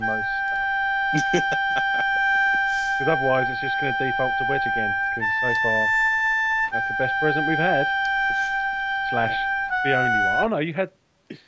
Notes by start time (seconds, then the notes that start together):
0.00 G5
5.20 A5
6.70 G5
9.69 F#5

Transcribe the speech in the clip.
most stuff. Because otherwise, it's just going to default to Wedge again. Because so far, that's the best present we've had. Slash, the only one. Oh no, you had